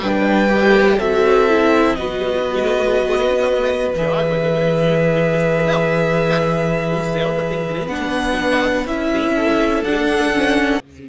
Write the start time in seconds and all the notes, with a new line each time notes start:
0.00 G3 D4 B4 G5
0.48 G4
0.97 C4 F#4 A4 E5
1.48 E4
1.95 B3 F#4 B4 D#5
3.94 E3 G#4 E5
7.87 B3 D4 F#5
8.85 C#4 E4 E5
9.34 A4
9.83 D4 F#5
10.34 C#4